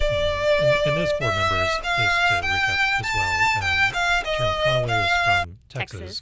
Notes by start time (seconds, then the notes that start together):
0.00 D5
1.20 E5
1.83 F5
2.42 G5
3.02 A5
3.61 G5
3.93 F5
4.24 D#5
4.88 F5